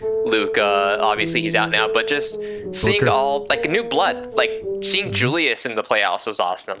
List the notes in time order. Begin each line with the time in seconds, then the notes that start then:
0.01 A3
0.57 G#3
1.16 E3
1.75 A3
2.30 G#3
2.64 F#3
2.86 G#3
3.50 A#3
4.05 B3
4.31 A3
4.62 G3